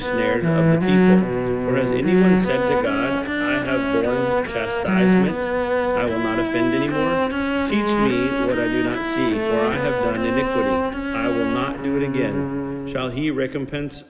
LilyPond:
\new Staff \with { instrumentName = "cello" } { \time 4/4 \tempo 4 = 148 b4 e4 fis4 b,4~ | b,4 fis4 b4 cis'4 | d'4 cis'4 b4 ais4 | fis4 b2 e'4~ |
e'4 c'4 cis'4 gis4 | cis'4 dis'4 e'4 a4 | b4 c'2 cis'4~ | cis'4 cis2. | }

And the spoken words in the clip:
snares of the people. For has anyone said to God, I have borne chastisement, I will not offend any more? Teach me what I do not see, for I have done iniquity. I will not do it again. Shall he recompense